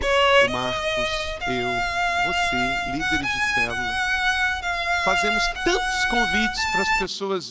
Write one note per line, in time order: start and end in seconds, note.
0.01 0.47 C#5
0.47 1.39 D#5
1.40 2.99 F5
2.99 3.22 F#5
3.22 3.68 G#5
3.69 4.62 F#5
4.62 5.54 F5
5.55 6.56 F#5
6.56 7.03 A5